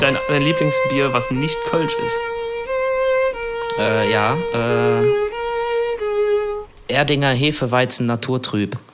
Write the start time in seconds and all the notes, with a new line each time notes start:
0.00 C5
1.34 A#4
2.66 C5
3.33 A#4
4.67 G#4
5.31 A#4
5.98 G#4